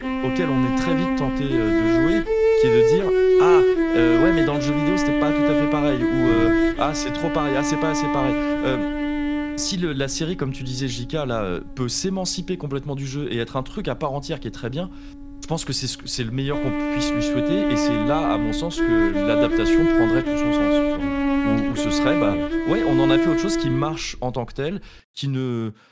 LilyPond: \new Staff \with { instrumentName = "viola" } { \time 4/4 \tempo 4 = 80 c'2 e'4 a'4 | fis'4 e'4 d'2 | e'4 d'2.~ | d'4 cis'2.~ |
cis'1~ | cis'2 d'2~ | d'4 e'8 d'8 e'4 d'4 | cis'4 d'4 e'2 | }